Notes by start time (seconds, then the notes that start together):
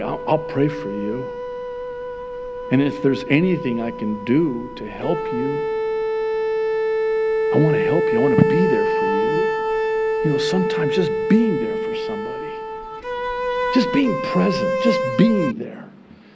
0.00 B4
5.01 A4
13.03 B4
14.03 C5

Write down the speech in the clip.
I'll, I'll, pray for you. And if there's anything I can do to help you, I want to help you. I want to be there for you. You know, sometimes just being there for somebody, just being present, just being there.